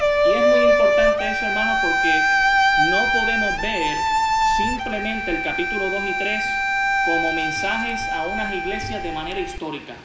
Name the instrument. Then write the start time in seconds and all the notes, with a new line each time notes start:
violin
0.00 D5
1.18 G5
3.57 A5
4.78 G5